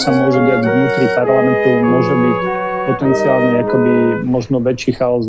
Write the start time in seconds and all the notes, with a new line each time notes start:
0.00 A#3 C#4 C#5 F#5
0.33 G#3 F5
0.62 F#3 A#4 F#5
1.22 G#3 G#4 B4 D#5
1.82 F3 C#5
2.40 F#3 F#4
3.00 G3 D#4 A#4 D#5
3.60 G#3 G#4
3.67 B4